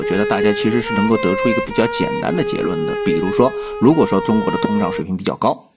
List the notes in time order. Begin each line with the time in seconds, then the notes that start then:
0.01 G#4
0.82 A#4
1.11 C5
1.69 A#4
2.25 G#4
3.91 A#4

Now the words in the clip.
我觉得大家其实是能够得出一个比较简单的结论的，比如说，如果说中国的通胀水平比较高。